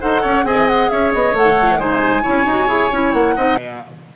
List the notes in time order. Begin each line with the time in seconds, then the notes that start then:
0.00 D#4 A4 C5 F#5
0.21 C#4 C#5
0.43 C4 G#4 D#5 G#5
0.67 F#5
0.89 C#4 C#5 E5
1.13 B3 D#5
1.33 A3 A4 F#5
1.78 G#3 D#4 C5 G#5
2.22 C#4 E4 C#5
2.45 D#4 F#4
2.67 E4 G#4
2.91 C#4 E4
3.13 A#3 F#5
3.36 C4 D#4 D#5